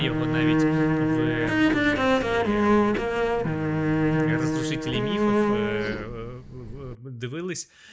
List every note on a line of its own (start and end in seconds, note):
0.00 1.48 D#3
1.48 1.72 D#4
1.73 1.96 D4
1.96 2.21 C4
2.21 2.45 A#3
2.45 2.94 G#3
2.97 3.44 A#3
3.44 4.92 D#3
4.92 5.91 G#3